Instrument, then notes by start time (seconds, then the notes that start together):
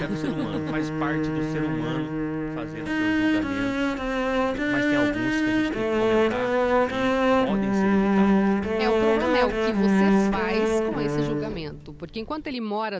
cello
0.00 D#3
2.86 D#4
3.42 C#4
3.97 C4
4.57 D4
5.13 D#4
5.74 A3
6.31 B3
6.90 C4
7.47 G3
8.63 A3
9.20 B3
9.51 A3
9.74 G3
10.35 A3
10.91 D3